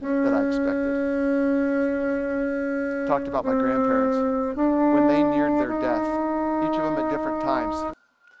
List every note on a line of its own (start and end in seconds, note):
0.00 3.40 C#4
3.42 4.55 C4
4.55 5.67 D4
5.67 7.93 D#4